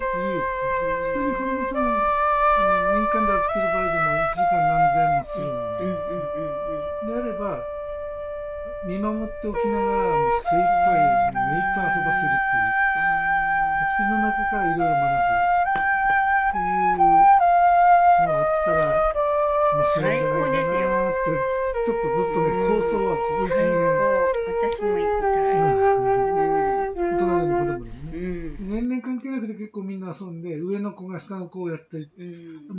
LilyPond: \new Staff \with { instrumentName = "flute" } { \time 4/4 \tempo 4 = 69 c''2 d''2 | e''4 f''4 d''2~ | d''2. ais'4 | f''4 g''2.~ |
g''4 f''4 g''4 gis''8 g''8 | f''4 dis''4 d''4 c''4~ | c''4 ais'2 c''4 | ais'8 gis'8 g'2 f'4 | }